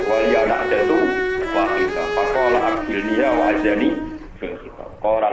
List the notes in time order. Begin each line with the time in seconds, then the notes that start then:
0.00 G#4
0.49 F#4
1.43 E4
1.65 F#4
1.88 G#4
2.34 F#4
2.58 E4
2.77 D#4